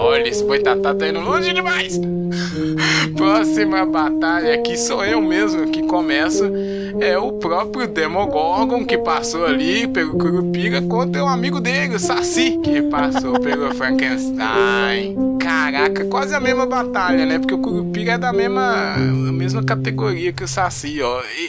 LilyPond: \new Staff \with { instrumentName = "tuba" } { \time 4/4 \tempo 4 = 95 ais8 gis8 g4 fis4 f4 | dis4 dis'2 ais4 | dis'2 g4 gis4~ | gis4 cis'8 c'8 ais4 c'4 |
f2. f'8 e'8 | d'8 c'8 b4 c'4 g4 | c'4 g4 b4 c'4 | f4 g4 c2 | }